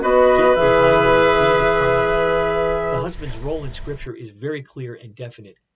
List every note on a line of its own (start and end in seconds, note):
0.00 0.56 B3
0.00 0.56 F#4
0.00 3.07 B4
0.00 0.55 D#5
0.55 3.06 E3
0.55 3.07 G#4
0.55 3.05 E5